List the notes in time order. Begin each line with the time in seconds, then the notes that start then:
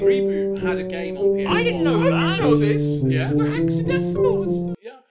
0.00 G3
0.60 F#3
1.19 G3
1.49 F3
1.77 E3
2.40 D3
3.00 C3
3.27 D3
3.55 E3
3.86 F3
4.16 G3
4.45 F3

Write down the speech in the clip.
Reboot had a game on PS1. I didn't know I that. didn't know this. Yeah. We're hexadecimal. Yeah.